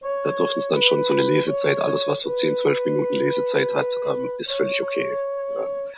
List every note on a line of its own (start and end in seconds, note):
0.01 0.74 C#5
0.74 1.46 B4
1.46 2.20 C#5
2.24 4.46 B4
4.46 5.94 C#5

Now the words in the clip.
da dürften es dann schon so eine Lesezeit, alles was so 10, 12 Minuten Lesezeit hat, ähm, ist völlig okay. Ja,